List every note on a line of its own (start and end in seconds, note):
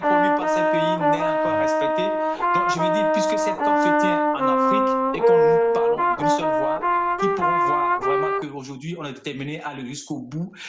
0.02 0.41 D4
0.41 0.99 D#4
0.99 1.18 D4
1.18 2.38 D#4
2.41 2.77 F4
2.77 3.57 D#4
3.59 4.38 D4
4.38 5.18 C4
5.19 5.97 A#3
5.97 6.17 F4
6.21 6.41 D4
6.41 6.81 D#4
6.81 7.19 F4
7.19 7.39 G4
7.40 8.00 F4
8.02 8.42 G4